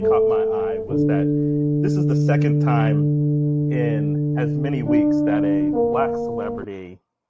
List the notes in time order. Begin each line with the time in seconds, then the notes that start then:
0.00 A3
0.89 D3
4.85 D4
5.72 A#3